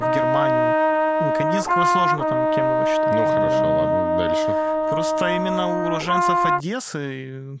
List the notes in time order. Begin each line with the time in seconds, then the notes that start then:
0.00 D#4
1.68 F4
2.19 D#4
6.08 F4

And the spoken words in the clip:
в Германию. Кандинского сложно там кем его считать. Ну, хорошо, да, ладно, да. дальше. Просто именно у уроженцев Одессы,